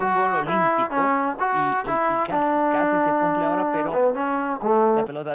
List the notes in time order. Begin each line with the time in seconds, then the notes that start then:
0.00 F#4
0.46 E4
0.90 C#4
1.39 F#4
1.87 E4
2.30 D4
3.92 B3
4.13 C#4
4.62 A3